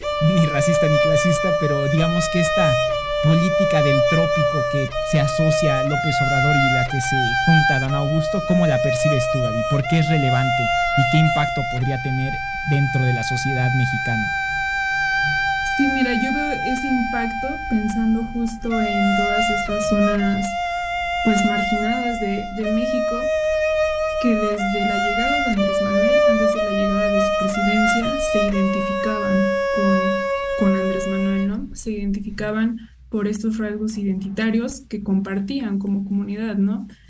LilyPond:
\new Staff \with { instrumentName = "violin" } { \time 4/4 \tempo 4 = 61 d''2 dis''4 d''4~ | d''4 dis''4 f''4 g''4 | dis''2 f''2 | g''1~ |
g''2. f''4 | dis''8 f''2~ f''8 dis''4~ | dis''4 f''4 d''4 dis''4 | f''8 dis''8 cis''2. | }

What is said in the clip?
ni racista ni clasista, pero digamos que esta política del trópico que se asocia a López Obrador y la que se junta a Dan Augusto, ¿cómo la percibes tú, Gaby? ¿Por qué es relevante y qué impacto podría tener dentro de la sociedad mexicana? Sí, mira, yo veo ese impacto pensando justo en todas estas zonas pues marginadas de, de México, que desde la llegada de Andrés Manuel, antes de la llegada de su presidencia, se identificaban con, con Andrés Manuel, ¿no? Se identificaban por estos rasgos identitarios que compartían como comunidad, ¿no?